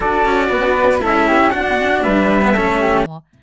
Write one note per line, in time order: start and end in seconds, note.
0.00 0.25 D4
0.00 0.99 F#4
0.00 0.46 A4
0.00 1.02 D5
0.25 0.49 C#4
0.49 1.00 B3
0.49 1.02 B4
0.99 1.54 C#4
0.99 1.50 E4
0.99 1.27 A4
0.99 1.50 E5
1.27 1.52 G4
1.50 2.41 D4
1.50 2.05 D4
1.50 2.03 F#4
1.50 2.01 F#5
2.02 2.56 G3
2.02 2.53 B4
2.02 3.03 E5
2.41 2.54 B3
2.53 3.06 A3
2.53 3.06 C#4
2.53 2.79 A4
2.79 3.05 G4